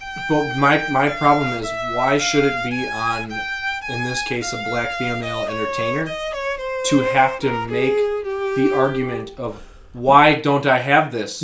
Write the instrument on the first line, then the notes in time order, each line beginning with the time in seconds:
violin
0.00 G5
1.06 F5
1.63 E5
2.18 F5
2.70 G#5
3.30 G5
3.81 G#5
4.41 F5
5.21 D#5
5.48 C#5
6.06 D#5
6.33 C#5
6.57 C5
7.40 A#4
7.69 G#4
8.24 G4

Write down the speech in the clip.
But my my problem is why should it be on in this case a black female entertainer to have to make the argument of why don't I have this?